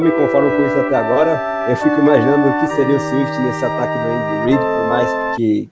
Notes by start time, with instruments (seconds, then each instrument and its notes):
0.00 tuba E4, trombone G4, horn B4, trumpet E5
0.48 tuba D4
0.92 tuba C#4, horn E5, trumpet A5
1.79 tuba D4, trombone F#4, horn D5
2.68 tuba D#3, trombone G4, trumpet A#5
3.62 horn D#5
4.50 tuba A3, trombone C4, trumpet A5